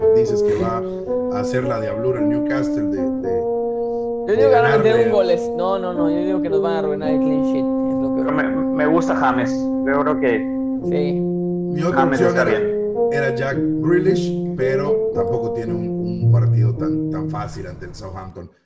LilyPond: \new Staff \with { instrumentName = "tuba" } { \time 4/4 \tempo 4 = 111 a8 gis8 fis4 b4 cis'4 | d'4. c'8 ais2 | a4 ais2 d'4 | g4 c'2.~ |
c'1 | f2 c'8 ais8 gis4 | ais4 dis4 f4 g8 a8 | ais4 f4 ais,4 dis4 | }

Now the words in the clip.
Dices que va a hacer la diablura el Newcastle de... yo digo que van a meter un goles. No, no, no. Yo digo que nos van a arruinar el clean sheet. Es lo que me, gusta James. Yo creo que. Sí. Mi otra opción era, era, Jack Grealish, pero tampoco tiene un, partido tan, tan fácil ante el Southampton.